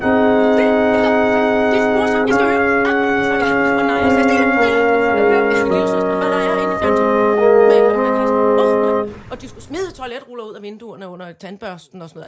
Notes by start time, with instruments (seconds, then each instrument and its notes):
0.00 tuba C4, trombone D#4, horn G#4, trumpet F#5
2.29 trombone C#4, tuba C#4, trumpet F5
2.85 trumpet F#5
3.42 trumpet F5
4.00 tuba C4
4.55 tuba A#3, horn A#4
5.11 tuba G#3
5.67 tuba F#3, trumpet D#5
6.80 tuba G#3, trombone C4, horn G#4
7.38 trombone A#3
7.93 trombone C4